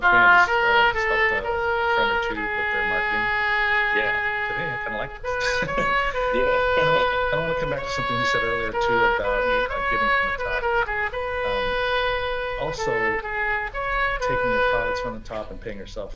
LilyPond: \new Staff \with { instrumentName = "oboe" } { \time 4/4 \tempo 4 = 127 f'4 ais'4 a'4 ais'4~ | ais'4 gis'2.~ | gis'2. b'4 | cis''4 b'2.~ |
b'8 cis''2 ais'4 b'8~ | b'8 cis''4. b'8 ais'8 gis'8 b'8~ | b'2. a'4 | gis'4 cis''4 b'2 | }